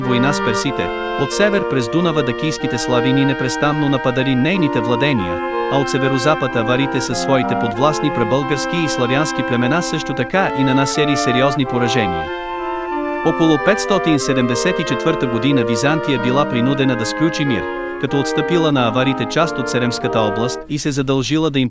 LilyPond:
<<
  \new Staff \with { instrumentName = "flute" } { \time 4/4 \tempo 4 = 93 d''4 f''4 d''2 | g''2. ais''4 | gis''4 g''2 f''4 | gis''4 g''2. |
a''4 f''4 g''4 a''4~ | a''4 g''8 f''8 dis''2 | d''4 dis''4 c''4 ais'8 c''16 cis''16 | ais'4 gis'4 ais'4 g'4 | }
  \new Staff \with { instrumentName = "oboe" } { \time 4/4 ais'4 c''4. ais'4.~ | ais'1 | c''2~ c''8 ais'8 gis'8 ais'8 | c''1 |
e''4 d''4 c''2 | d''2 c''2 | ais'2 gis'2 | g'4 dis'4 f'4 dis'4 | }
  \new Staff \with { instrumentName = "clarinet" } { \time 4/4 g'4 f'2. | dis'2. f'4~ | f'2 e'4 c'4 | f'4 e'2. |
a'2 g'4 f'4~ | f'4 g'2 f'4~ | f'4 dis'2 f'4 | dis'8 cis'8 c'4 ais2 | }
  \new Staff \with { instrumentName = "bassoon" } { \time 4/4 g4 a4 ais4 ais,4 | dis2 dis'4 d'4 | c'8 ais8 c'4 c4 f8 g8 | a8 f8 c'2. |
cis'4 d'4 e'4 f'8 e'8 | d'8 c'8 b4 c'8 ais8 a4 | ais8 gis8 g4 gis4 cis4 | dis4 gis,4 d4 dis4 | }
>>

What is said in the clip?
война с персите, от север през Дунава дакийските славини непрестанно нападали нейните владения, а от северозапад аварите със своите подвластни пребългарски и славянски племена също така и нанасели сериозни поражения. Около 574 година Византия била принудена да сключи мир, като отстъпила на аварите част от Серемската област и се задължила да им